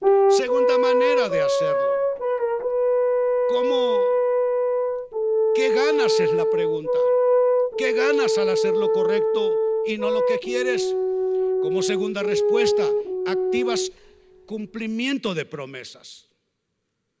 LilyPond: \new Staff \with { instrumentName = "horn" } { \time 4/4 \tempo 4 = 138 g'4 b'2 cis''4~ | cis''4 b'8 ais'8 b'2~ | b'2.~ b'8. a'16~ | a'2.~ a'8. b'16~ |
b'4.~ b'16 a'2~ a'16~ | a'2. b'4 | fis'1 | gis'2 fis'2 | }